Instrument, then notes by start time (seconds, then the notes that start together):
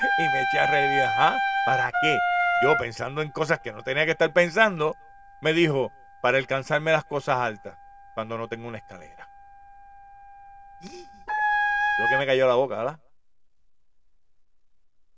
trumpet
0.00 G5
1.92 F5
2.83 G5
11.28 G#5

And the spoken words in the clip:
y me eché a reír. Ajá, ¿para qué? Yo pensando en cosas que no tenía que estar pensando, me dijo, para alcanzarme las cosas altas cuando no tengo una escalera. Y Creo que me cayó la boca, ¿verdad?